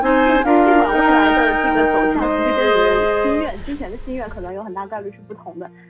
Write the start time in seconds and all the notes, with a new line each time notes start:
0.00 C4 D#4 C5 G#5
0.44 D4 F4 A#4 F5
0.86 D#4 G5
1.75 D#3
2.14 G#3 C5 D#5
2.57 G#4